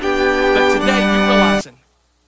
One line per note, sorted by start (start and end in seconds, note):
0.00 0.81 B3
0.00 1.61 D4
0.00 0.80 G4
0.00 0.80 G5
0.80 1.61 G3
0.80 1.61 D5
0.80 1.61 F#5